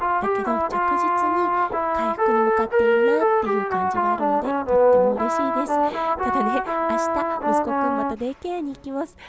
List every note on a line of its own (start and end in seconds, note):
0.00 0.23 F4
0.23 0.46 G4
0.46 0.70 E4
0.71 1.70 F4
1.72 2.18 E4
2.18 2.67 A4
2.71 3.19 A#4
3.19 3.44 A4
3.45 3.70 G4
3.70 3.95 F#4
3.95 4.19 F4
4.19 4.43 D4
4.44 4.65 C#4
4.65 5.15 B3
5.18 5.67 E4
5.67 5.92 D4
5.93 6.17 E4
6.18 6.66 F#4
6.66 7.40 E4
7.41 7.66 D4
7.66 8.15 C#4